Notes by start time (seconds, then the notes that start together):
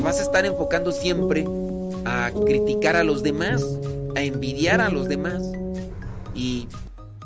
0.00 C#4
1.16 F#3
2.34 G#3
3.49 C#3
4.70 F#3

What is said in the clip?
vas a estar enfocando siempre a criticar a los demás, a envidiar a los demás. Y